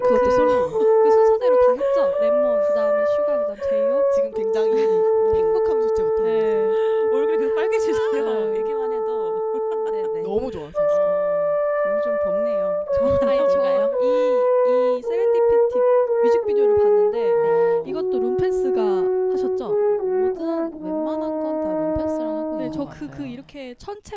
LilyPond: \new Staff \with { instrumentName = "horn" } { \time 4/4 \tempo 4 = 84 b'4 a'4 b'8 cis''8 d''4~ | d''4 cis''4 a'2~ | a'1~ | a'2. d''4~ |
d''2 cis''4. b'8~ | b'4 ais'4 b'8 ais'8 gis'4 | ais'4 fis'2~ fis'8 gis'8 | fis'8 e'8 dis'2. | }